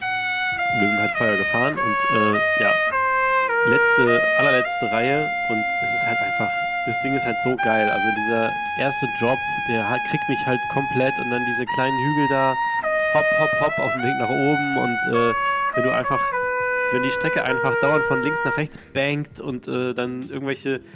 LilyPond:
\new Staff \with { instrumentName = "trumpet" } { \time 4/4 \tempo 4 = 103 fis''4 f''4 dis''4 cis''4 | dis''4 c''4 ais'4 dis''4 | f''1~ | f''4 g''4 gis''2~ |
gis''1 | ais''2 dis''4. e''8 | fis''2 cis''4 dis''8 cis''8 | b'2 ais'2 | }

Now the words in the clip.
Wir sind halt Feuer gefahren und äh, ja, letzte, allerletzte Reihe und es ist halt einfach, das Ding ist halt so geil. Also dieser erste Job, der halt, kriegt mich halt komplett und dann diese kleinen Hügel da, hopp, hopp, hopp auf dem Weg nach oben und äh, wenn du einfach wenn die Strecke einfach dauernd von links nach rechts bankt und äh, dann irgendwelche,